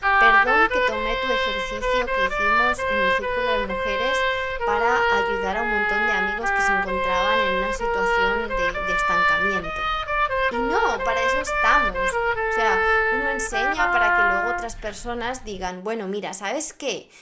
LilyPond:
\new Staff \with { instrumentName = "oboe" } { \time 4/4 \tempo 4 = 131 g'4 a'8 b'8 c''2 | b'8 c''8 d''4 c''4 b'4 | c''2 ais'2 | gis'2 g'4 c''4~ |
c''4 ais'4. c''8 d''4~ | d''4 dis''4 d''8 c''8 ais'4 | c''4 d''4 c''8 ais'8 a'4~ | a'4. g'8 f'2 | }